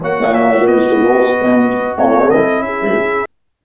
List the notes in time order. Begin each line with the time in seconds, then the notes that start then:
0.00 A#3 F#4 C#5 F#5
0.34 E5
0.65 B3 B4 D#5
1.97 C4 A4 C#5
2.29 E4 D#5
2.59 C#4 G#4 E5